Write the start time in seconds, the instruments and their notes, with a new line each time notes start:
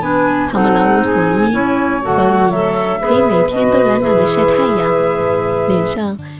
0.00 bassoon B3, clarinet D4, saxophone B4, flute G#5
0.52 bassoon C4, clarinet D#4, saxophone A4, flute F#5
1.02 saxophone G#4, flute G#5
1.51 bassoon C#4, clarinet E4, saxophone C#5
2.01 bassoon A3, clarinet F#4, flute F#5
2.50 bassoon F#3, clarinet A4, flute E5
3.00 bassoon B3, clarinet G#4, saxophone B4
3.48 bassoon B2, clarinet F#4, flute D#5
4.00 bassoon E3, clarinet G#4, flute E5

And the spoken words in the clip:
他们老有所依，所以可以每天都懒懒的晒太阳，脸上